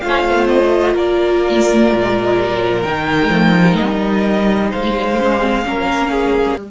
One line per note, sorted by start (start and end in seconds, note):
0.00 0.95 A3
0.00 2.81 F4
0.00 0.93 C5
0.00 0.47 F5
0.47 0.94 D#5
0.93 1.88 A#3
0.93 4.68 A#4
0.93 2.82 D5
1.93 2.87 A#2
2.81 3.29 D#3
2.81 5.16 D#4
2.81 3.76 G5
3.29 3.76 F3
3.76 4.73 G3
3.76 4.69 D#5
4.70 5.66 G#3
4.70 5.63 C5
4.70 6.57 F5
5.17 5.39 C#4
5.39 5.63 C4
5.64 6.57 A#3
5.64 6.57 C#4
5.64 6.11 A#4
6.11 6.57 G#4